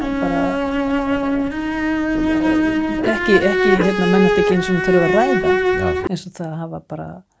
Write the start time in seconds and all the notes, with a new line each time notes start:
0.00 C#4
1.51 D#4
3.07 F4
3.40 F#4
3.81 G#4
4.52 F#4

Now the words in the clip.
bara uh, ekki, ekki hérna mennast ekki eins og þurfa að ræða Já. eins og það að hafa bara